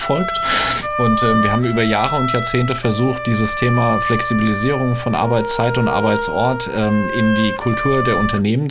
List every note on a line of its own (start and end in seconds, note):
0.00 0.80 E5
0.81 1.61 D5
1.61 2.81 E5
2.82 5.20 D5
5.20 6.80 A#4
6.80 7.60 C5
7.60 8.40 D5